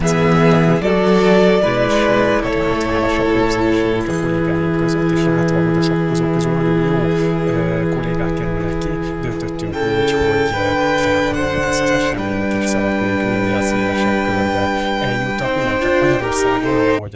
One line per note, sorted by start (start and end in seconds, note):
0.00 0.80 E3
0.00 0.80 B3
0.00 0.82 G#4
0.00 0.81 E5
0.80 1.61 F#3
0.80 1.61 F#4
0.80 1.61 A4
0.80 2.43 D5
1.61 2.43 G#3
1.61 10.54 E4
1.61 2.42 B4
2.42 3.24 A3
2.42 4.04 A4
2.42 4.05 C#5
3.25 4.06 A2
4.05 9.71 E3
4.05 9.73 G#4
4.05 9.72 B4
9.71 10.52 C#3
9.71 10.53 A4
9.71 11.33 G5
10.53 12.15 D3
10.53 15.40 D4
10.53 11.33 B4
11.33 12.15 C5
11.33 12.14 F#5
12.15 15.39 G3
12.15 15.41 B4
12.15 16.99 G5
15.40 15.79 C4
15.40 15.81 D#4
15.40 16.21 C5
15.79 16.20 D4
15.79 16.20 F4
16.20 16.99 D#4
16.20 16.60 G4
16.20 16.62 A#4
16.61 16.99 A4
16.61 16.99 C5